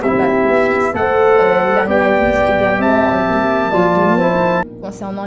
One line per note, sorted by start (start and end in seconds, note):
0.00 0.48 C4
0.00 0.93 E4
0.00 0.92 G4
0.00 0.94 E5
0.48 0.94 B3
0.93 1.87 A3
0.93 1.86 A4
0.93 1.87 C5
0.93 1.87 F#5
1.86 2.79 B3
1.86 3.71 G4
1.86 2.78 D5
1.86 2.81 G5
2.78 3.71 C4
2.78 3.70 E5
2.78 4.63 A5
3.70 4.63 F3
3.70 4.18 F4
3.70 4.16 D5
4.16 4.63 E4
4.16 4.62 C5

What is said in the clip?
les back-office, l'analyse également de données concernant